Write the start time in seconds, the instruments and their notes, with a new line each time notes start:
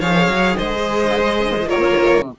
0.00 cello F3, viola G#4, violin C#5 F5
0.27 cello F#3
0.56 cello G#3, violin C5 D#5
1.66 cello A#3, viola F4, violin A#4 C#5